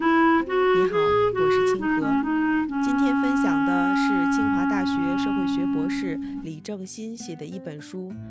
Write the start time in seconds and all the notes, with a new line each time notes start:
0.00 E4
0.46 F#4
0.89 G#4
1.32 F#4
1.78 D#4
2.00 C#4
2.22 D#4
2.66 C#4